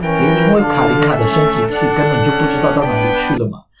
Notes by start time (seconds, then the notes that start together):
0.00 E3 C#4 A#4 G5
0.57 D3 D4 A4 F5
1.10 A3 C#4 E5
1.69 D4 F#5
2.29 C#4
2.80 B3 B4 G5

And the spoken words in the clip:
也因为卡琳卡的生殖器根本就不知道到哪里去了嘛，